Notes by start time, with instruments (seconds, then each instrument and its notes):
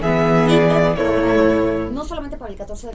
0.00 cello E3, viola B3, violin G#4 E5
0.49 violin D5
0.95 cello A2, viola A3, violin E4 C#5